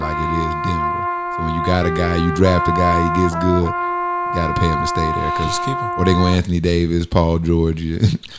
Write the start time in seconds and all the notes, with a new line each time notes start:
0.00 F4
1.80 G4
2.44 F4
3.31 E4
3.64 F4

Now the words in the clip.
Like it is Denver. So when you got a guy, you draft a guy, he gets good. You got to pay him to stay there because Just keep him. Or they go Anthony Davis, Paul George, you-